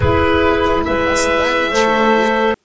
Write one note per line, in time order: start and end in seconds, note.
0.00 0.85 E4
0.00 1.72 E4
0.00 0.84 G#4
0.00 0.84 B4
0.84 1.71 G#3
0.84 1.70 B4
0.84 2.54 E5
1.70 2.54 A3
1.70 2.54 A4
1.70 2.54 C5